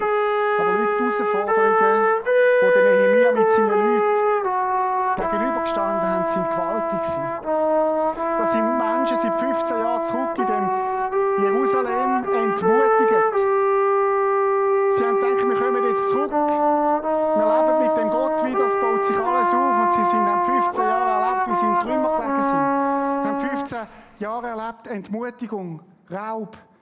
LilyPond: \new Staff \with { instrumentName = "trombone" } { \time 4/4 \tempo 4 = 81 gis'2 a'4 b'4~ | b'8 a'8 gis'4 fis'4 e'4~ | e'2 dis'4 e'4~ | e'2 fis'4 g'4 |
fis'8 g'8 a'4 g'2~ | g'2 d'4 dis'4~ | dis'4 g'4 f'2 | fis'4 f'8 dis'8 cis'2 | }